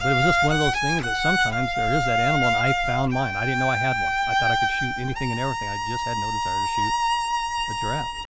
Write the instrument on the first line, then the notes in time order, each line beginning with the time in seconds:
violin
0.00 F5
0.49 F#5
0.74 G#5
1.03 F#5
1.51 F5
3.11 G5
5.15 A#5